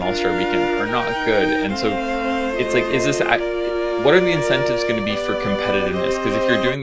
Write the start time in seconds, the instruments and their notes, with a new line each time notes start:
0.00 cello D4, viola F4, violin A#4 F5
0.83 viola D#4, cello D#4, violin G5
1.68 cello A3, viola C4, violin C5 F5
2.52 viola F4, violin D#5
3.37 cello A#3, violin A#4 D5
5.06 cello B3, viola G4, violin D5
5.92 cello C4, violin C5 D#5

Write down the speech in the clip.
all-star weekend are not good. And so it's like is this what are the incentives going to be for competitiveness? Because if you're doing